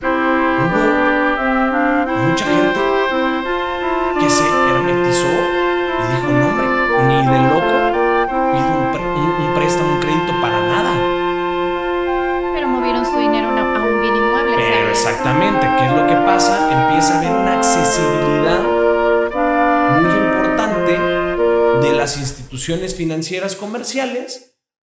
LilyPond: <<
  \new Staff \with { instrumentName = "flute" } { \time 4/4 \tempo 4 = 87 c''4 d''4 e''8 f''8 g''4~ | g''4 a''2.~ | a''2 g''4 f''8 g''8~ | g''4 a''2.~ |
a''4. g''8 a''2 | ais''2 a''8 g''8 f''4 | g''4 f''4 dis''4 d''4 | f''4 dis''2 d''4 | }
  \new Staff \with { instrumentName = "oboe" } { \time 4/4 g'2. c''4~ | c''2 d''4 c''4~ | c''4 d''4. c''4 d''8 | c''1~ |
c''2. d''4~ | d''2 c''4. ais'8~ | ais'4 c''2 ais'4 | d''2 c''4 ais'4 | }
  \new Staff \with { instrumentName = "clarinet" } { \time 4/4 e'4 d'4 c'8 d'8 e'8 f'8 | g'8 e'8 f'2.~ | f'2~ f'8 e'8 f'4 | e'4 f'2.~ |
f'1~ | f'2 dis'4 f'4 | dis'8 d'8 c'4 f'2 | d'4 dis'4 f'2 | }
  \new Staff \with { instrumentName = "bassoon" } { \time 4/4 c'4 b4 c'4. d'8 | e'8 c'8 f'8 e'8 d'8 c'8 f4 | f'8 e'8 d'8 c'8 ais8 c'8 a8 ais8 | c'4 f2.~ |
f4 f'4. e'8 d'8 c'8 | ais2 c'4 d'4 | dis'4 a2 ais4 | b4 c'4 f4 ais4 | }
>>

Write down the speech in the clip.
Hubo mucha gente que se hermetizó y dijo, no hombre, ni de loco pido un, un préstamo, un crédito para nada. Pero movieron su dinero a un bien inmueble. Pero exactamente, ¿qué es lo que pasa? Empieza a haber una accesibilidad muy importante de las instituciones financieras comerciales